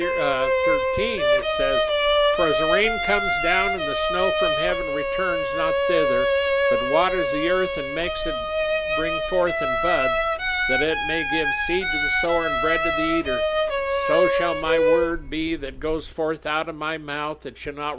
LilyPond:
\new Staff \with { instrumentName = "violin" } { \time 4/4 \tempo 4 = 127 c''2~ c''8 d''8 dis''4 | d''4 dis''4 f''2 | dis''2 cis''2~ | cis''1~ |
cis''4 dis''2. | e''2 fis''4 gis''4~ | gis''4 fis''4 e''2 | dis''4 cis''2 b'4 | }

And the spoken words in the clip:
uh, 13, it says, For as the rain comes down and the snow from heaven returns not thither, but waters the earth and makes it bring forth and bud, that it may give seed to the sower and bread to the eater, so shall my word be that goes forth out of my mouth, it shall not